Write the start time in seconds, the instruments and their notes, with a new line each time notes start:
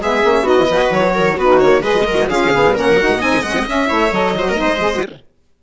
0.00 bassoon G#3, saxophone B3, viola G#4, violin E5
0.23 bassoon A#3, saxophone C#4
0.42 bassoon B3, saxophone D#4, viola F#4, violin D#5
0.56 saxophone E4
0.67 saxophone F#4, viola B4
0.91 bassoon F#3, violin C#5
1.14 viola A#4
1.36 bassoon B3, saxophone D#4, viola F#4, violin B4
1.59 bassoon A#3, violin C#5
1.81 bassoon G#3, saxophone G#4, viola B4, violin D#5
2.05 saxophone F#4, viola A#4
2.28 bassoon C#4, saxophone F4, viola G#4, violin F5
2.51 bassoon B3, saxophone G#4
2.73 bassoon A#3, saxophone C#4, viola A#4
2.79 violin F#5
2.97 bassoon D#4, saxophone F#4
3.18 bassoon C4, saxophone D#4, viola D#5, violin G#5
3.42 bassoon G#3, saxophone C#4, violin F#5
3.54 saxophone C4
3.67 saxophone C#4, bassoon C#4, violin E5
3.86 bassoon A3, saxophone E4, viola C#5
4.11 bassoon F#3, saxophone A4, violin D#5
4.36 saxophone F#4, viola C5
4.48 saxophone D#4, viola A#4
4.59 bassoon G#3, viola C5
4.81 saxophone G#4
4.93 saxophone F#4